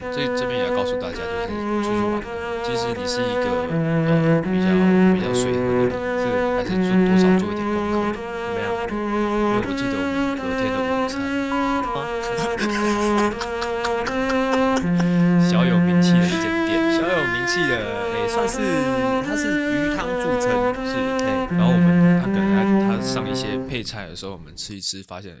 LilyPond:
\new Staff \with { instrumentName = "cello" } { \time 4/4 \tempo 4 = 81 b4. ais8 gis4 ais4 | b4 e4 fis4 b,4 | b4 fis4 gis4 ais4 | gis4 cis'4 c'4 cis'4 |
ais4 gis4 ais4 c'4 | f2 e'4 f'4 | ais4 c'4 d'4 b4 | c'4 f4 g4 c4 | }